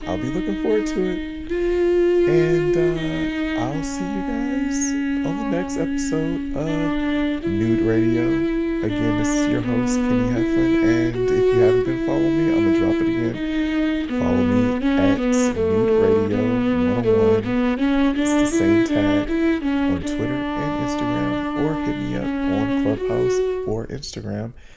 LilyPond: \new Staff \with { instrumentName = "viola" } { \time 4/4 \tempo 4 = 81 dis'2 f'2 | dis'4 cis'2.~ | cis'4 d'4 e'2 | d'4 b4 e'4 fis'4 |
e'2 dis'4 b4 | cis'8 b8 a4 b4 a8 b8 | cis'8 d'8 e'8 d'8 e'8 cis'8 d'4~ | d'2 cis'4 fis'4 | }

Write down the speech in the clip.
I'll be looking forward to it. And uh, I'll see you guys on the next episode of Nude Radio. Again, this is your host, Kenny Heflin. And if you haven't been following me, I'm going to drop it again. Follow me at Nude Radio 101. It's the same tag on Twitter and Instagram, or hit me up on Clubhouse or Instagram